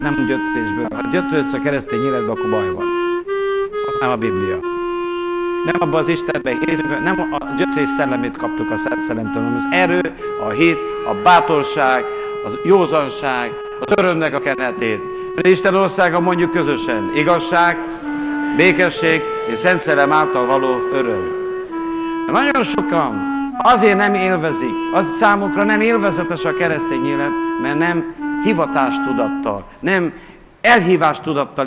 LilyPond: \new Staff \with { instrumentName = "clarinet" } { \time 4/4 \tempo 4 = 65 dis'4 cis'4 gis'8 fis'8 f'8 g'8 | gis'8 fis'8 f'2 dis'4 | cis'4 dis'4 cis'4 gis'4~ | gis'2.~ gis'8 fis'8~ |
fis'4. e'2 d'8~ | d'8 a'4 fis'2 e'8~ | e'8 d'8 cis'8 b4 e'4 d'8 | e'8 fis'8 e'4. d'8 cis'4 | }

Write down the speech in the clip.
nem gyötrésből. Ha gyötrődsz a keresztény életbe, akkor baj van. Az nem a Biblia. Nem abban az Istenben hiszünk, nem a gyötrés szellemét kaptuk a Szent Szellemtől, az erő, a hit, a bátorság, az józanság, az örömnek a kenetét. Mert Isten országa mondjuk közösen igazság, békesség és Szent Szellem által való öröm. Nagyon sokan azért nem élvezik, az számukra nem élvezetes a keresztény élet, mert nem hivatástudattal, nem elhívástudattal